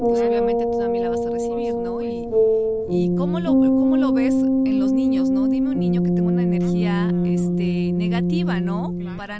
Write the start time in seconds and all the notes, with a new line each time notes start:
0.00 A#3
2.30 A3
2.88 F3
3.45 C4
5.74 F3